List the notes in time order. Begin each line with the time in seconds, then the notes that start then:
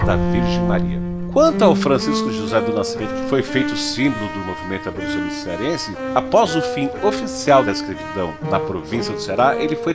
0.00 F3
1.49 G3
1.99 A3
2.47 A#3
3.01 C4
3.47 D4
3.96 D#4
4.97 D4
5.46 D#4
5.94 C4
6.46 B3
6.97 C4
7.45 D4
7.94 D#4
8.42 D#3
8.96 G#3
9.41 A#3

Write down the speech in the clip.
da Virgem Maria. Quanto ao Francisco José do Nascimento, que foi feito símbolo do movimento abolicionista cearense, após o fim oficial da escravidão na província do Ceará, ele foi